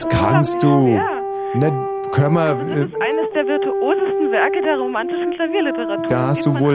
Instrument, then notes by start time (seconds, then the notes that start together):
horn
0.01 E4
0.43 F4
0.81 G4
2.92 A4
3.31 G4
4.98 F4
5.38 E4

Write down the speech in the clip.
ist kannst du. Na, können wir, Das äh, ist eines der virtuosesten Werke der romantischen Klavierliteratur. da hast Gibt du wohl